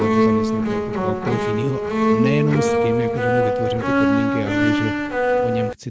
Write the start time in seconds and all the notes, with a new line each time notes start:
0.00 A3
0.64 G#3
0.94 F#3
1.28 G#3
1.88 A3
2.54 A#3
3.16 B3
3.82 C#4
4.47 D4
5.10 B3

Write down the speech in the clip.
tak ho zaměstnejte jako kohokoliv jiného, nejenom s tím, jako že mu vytvořím ty podmínky, ale i že po něm chci